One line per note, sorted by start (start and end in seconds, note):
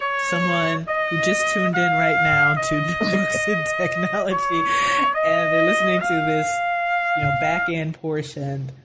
0.00 0.81 C#5
0.86 1.72 D#5
1.73 2.56 F5
2.56 4.27 D#5
4.30 5.14 C#5
5.14 6.00 D#5
6.00 7.71 F5